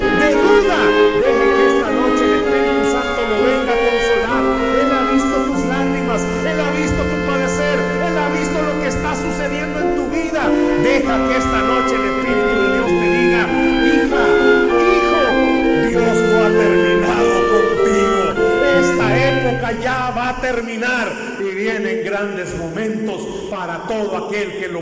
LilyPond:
<<
  \new Staff \with { instrumentName = "oboe" } { \time 4/4 \tempo 4 = 98 gis'8 ais'8 c''4 cis''4 dis''4 | f''2 g''4 e''4~ | e''4 f''2.~ | f''1~ |
f''2 e''2 | f''4 gis''4 g''4 f''4 | g''2 f''4 c''4 | d''4 e''4 f''4 g''4 | }
  \new Staff \with { instrumentName = "viola" } { \time 4/4 dis'4 gis'4 g'4 gis'4~ | gis'4 cis''2 c''4~ | c''1~ | c''1~ |
c''4 b'4 c''2~ | c''2~ c''8 ais'8 gis'4 | d''4 c''8 ais'8 a'2 | ais'2 c''2 | }
  \new Staff \with { instrumentName = "viola" } { \time 4/4 c'8 cis'8 dis'4 cis'4 dis'4 | cis'4 gis'4 ais'4 g'8 ais'8 | gis'8 g'8 a'2.~ | a'1~ |
a'4 f'4 g'2 | c'4 f'4 e'4 f'4~ | f'4 e'4 f'2~ | f'4 g'4 f'2 | }
  \new Staff \with { instrumentName = "tuba" } { \time 4/4 gis2 ais4 c'4 | cis'4. c'8 ais4 c'4~ | c'4 f2.~ | f1 |
f'8 e'8 d'4 c'2 | gis8 g8 f4 c'4 cis'8 c'8 | ais4 c'4 f2 | ais8 a8 g4 a8 f8 c4 | }
>>